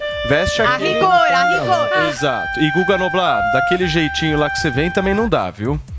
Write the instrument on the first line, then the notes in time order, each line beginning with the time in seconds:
clarinet
0.00 D5
0.80 D#5
1.08 F5
1.60 D5
2.16 G5
3.23 F5
3.80 G5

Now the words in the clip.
Veste A aquele- rigor, a rigor. Exato. E Guga Noblar, daquele jeitinho lá que você vem também não dá, viu?